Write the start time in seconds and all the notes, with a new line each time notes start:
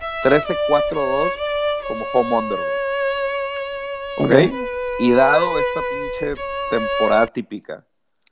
0.00 E5
0.45 D5
0.93 C#5
1.37 D5
1.82 C#5
4.50 B4
6.36 C#5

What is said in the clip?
13-4-2 como home underdog. ¿Ok? Y dado esta pinche temporada típica,